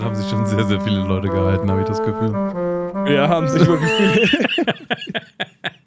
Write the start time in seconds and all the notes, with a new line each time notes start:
0.00 G3
1.25 E3
1.66 A3
2.32 G3
2.53 F3
2.93 G3
3.38 C4
3.80 A3